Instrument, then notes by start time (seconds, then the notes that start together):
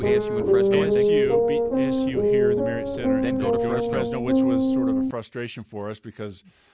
tuba
0.02 G#3
0.46 G3
0.85 G#3
1.29 A#3
1.70 C4
2.15 G#3
2.56 C#4
3.03 C4
3.43 A#3
4.27 C4